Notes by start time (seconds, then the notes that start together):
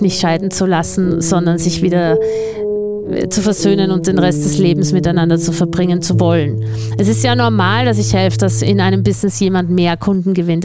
0.00 F#3
1.03 E3
2.05 A3
2.53 G#3
3.05 F#3
3.58 E3
4.09 D3
5.09 E3
6.10 A2